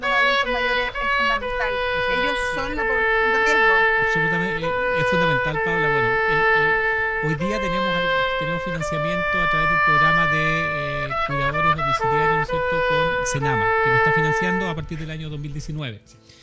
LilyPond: \new Staff \with { instrumentName = "oboe" } { \time 4/4 \tempo 4 = 130 cis''4 b'4 cis''4 b'4~ | b'2 a'2~ | a'2 b'2 | a'1 |
c''2. d''4~ | d''1 | e''8 cis''8 d''8 e''8 a'4 b'4~ | b'4 a'2. | }